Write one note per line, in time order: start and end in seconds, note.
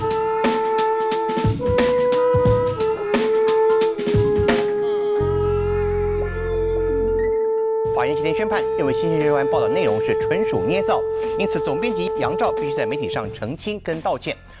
0.00 1.57 A4
1.59 2.76 B4
2.76 2.96 A4
2.97 3.17 G#4
3.17 3.95 A4
3.95 6.32 G#4
6.32 13.40 A4